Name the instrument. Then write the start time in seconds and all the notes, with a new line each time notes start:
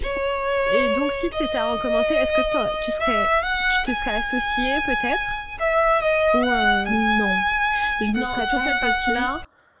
violin
0.02 C#5
1.31 D#5
3.00 E5
3.43 F#5
3.86 G#5
5.59 E5
6.01 D#5
6.43 F#5
6.85 G#5
8.14 F#5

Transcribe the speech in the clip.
Et donc, si c'était à recommencer, est-ce que toi, tu serais, tu te serais associé peut-être? Ou euh, non, je me non serais sur pas cette partie-là,